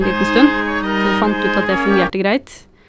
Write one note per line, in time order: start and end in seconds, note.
0.00 0.42 G#2
0.00 1.67 D#4
0.00 0.84 G#4
0.00 0.64 C5
0.43 0.81 G#3
0.66 0.82 C#5
0.81 1.23 G3
0.81 1.26 A#4
0.81 1.24 D#5
1.25 1.68 G#3
1.25 1.89 G#4
1.25 1.67 C5
1.67 2.10 A#3
1.67 2.09 C#4
1.67 2.10 C#5
1.89 2.10 G4